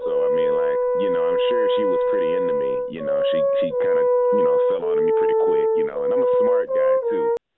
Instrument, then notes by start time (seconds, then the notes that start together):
horn
0.00 B4
2.97 C#5
3.70 B4
4.79 A4
5.92 B4
6.67 C5
7.02 A#4